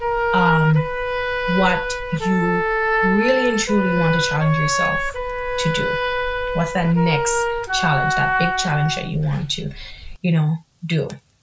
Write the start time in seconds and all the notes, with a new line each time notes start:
0.00 A#4
0.74 B4
2.20 A4
3.67 B4
4.39 C#5
5.14 B4
6.95 A#4
7.67 F#4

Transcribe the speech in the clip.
um, what you really and truly want to challenge yourself to do? What's that next challenge, that big challenge that you want to, you know, do?